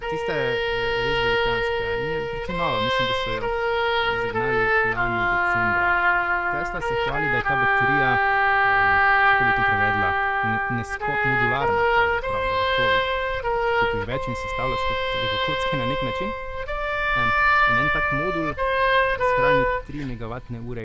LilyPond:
\new Staff \with { instrumentName = "oboe" } { \time 4/4 \tempo 4 = 97 ais'1 | c''4. ais'4. a'4 | f'2. ais'8 gis'8 | g'1~ |
g'4.~ g'16 gis'4 ais'4 c''16~ | c''4.~ c''16 ais'4 c''4~ c''16~ | c''2. d''4~ | d''2 c''4 b'4 | }